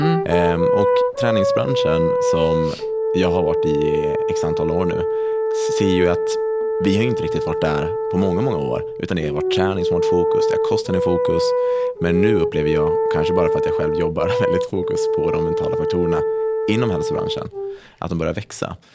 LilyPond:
\new Staff \with { instrumentName = "horn" } { \time 4/4 \tempo 4 = 108 g'8 a'8 b'4 cis''4 b'4~ | b'4 a'2.~ | a'1~ | a'1~ |
a'8 fis'4 a'2 b'8~ | b'4. gis'4 a'4.~ | a'4. b'4 a'4.~ | a'2.~ a'8 g'8 | }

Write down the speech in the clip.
Ehm, och träningsbranschen som jag har varit i x antal år nu ser ju att vi har inte riktigt varit där på många, många år. Utan det har varit träning som har varit fokus, det har kosten i fokus. Men nu upplever jag, kanske bara för att jag själv jobbar väldigt fokus på de mentala faktorerna inom hälsobranschen, att de börjar växa.